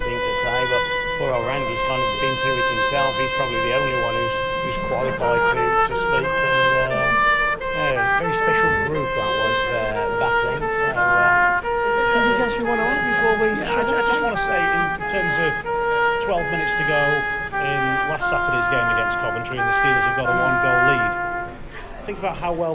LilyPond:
\new Staff \with { instrumentName = "oboe" } { \time 4/4 \tempo 4 = 89 b'2 c''2~ | c''2.~ c''8. ais'16~ | ais'16 a'8 ais'8 c''4 d''4 c''8 g'16~ | g'16 a'4 c''4. ais'4 a'16~ |
a'16 f'4 ais'4. gis'4~ gis'16~ | gis'16 ais'4 g'4 gis'4 ais'8.~ | ais'16 gis'4.~ gis'16 g'4 f'4~ | f'4 g'4 f'2 | }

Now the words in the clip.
thing to say, but poor old Randy's kind of been through it himself. He's probably the only one who's who's qualified to, to speak, and uh, yeah, very special group that was uh, back then. So, uh, anything else we want to add before we? Yeah, I, I just want to say in terms of 12 minutes to go in last Saturday's game against Coventry, and the Steelers have got a one-goal lead. Think about how well